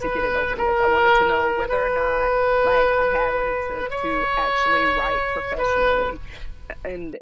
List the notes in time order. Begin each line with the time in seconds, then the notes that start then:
0.00 B4
0.58 A#4
1.68 B4
3.90 C#5
5.57 B4